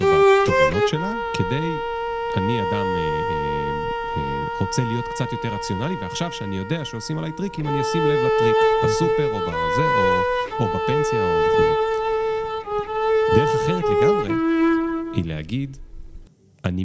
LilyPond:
\new Staff \with { instrumentName = "violin" } { \time 4/4 \tempo 4 = 126 g'4 c''8 gis'8 ais'2~ | ais'1~ | ais'1~ | ais'1 |
a'1 | b'2 a'2~ | a'2~ a'8 gis'8 a'4~ | a'4 gis'4 e'2 | }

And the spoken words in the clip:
או בתובנות שלה, כדי, אני אדם אה, אה, אה, רוצה להיות קצת יותר רציונלי, ועכשיו שאני יודע שעושים עליי טריקים, אני אשים לב לטריק, בסופר או בזה, או, או בפנסיה או וכולי. דרך אחרת לגמרי, היא להגיד, אני